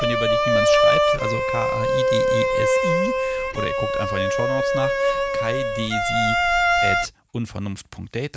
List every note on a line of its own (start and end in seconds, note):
0.00 1.18 D5
1.18 3.53 C5
3.54 5.89 C#5
5.89 7.05 F5